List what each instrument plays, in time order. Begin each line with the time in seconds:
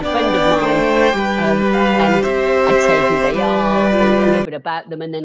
0.00 cello B3, viola D4, violin D5 G5
0.59 cello A3, violin C5
1.11 cello G3, viola G4
1.18 violin B4
1.72 violin F5
2.22 cello C4, violin C5 E5
3.33 cello G3, violin B4 D5
3.91 viola F4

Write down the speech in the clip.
a friend of mine. Um, and I say who they are and a little bit about them, and then